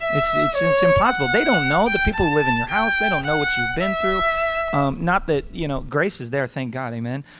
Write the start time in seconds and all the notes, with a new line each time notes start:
0.00 E5
0.54 C#5
1.04 F#5
1.85 G5
2.12 A5
2.68 G5
3.24 F#5
3.80 E5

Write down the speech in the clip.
It's it's it's impossible. They don't know the people who live in your house. They don't know what you've been through. Um, not that, you know, grace is there, thank God, amen.